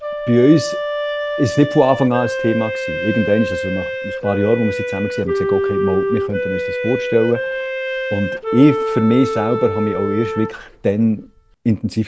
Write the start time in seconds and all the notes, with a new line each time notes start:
0.00 D5
2.11 C5
4.22 B4
5.26 G4
6.30 B4
7.33 C5
8.43 A4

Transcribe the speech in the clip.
bei uns ist es nicht von Anfang an ein Thema gewesen. Irgendwann ist also nach ein paar Jahren, wo wir sie zusammen waren, haben wir gesagt, okay, mal, wir könnten uns das vorstellen. Und ich für mich selber habe mich auch erst wirklich dann intensiv